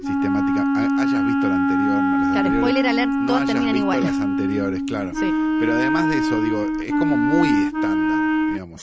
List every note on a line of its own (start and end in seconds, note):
0.00 5.12 C#4
5.12 6.83 D#4
6.87 7.71 D4
7.71 8.56 D#4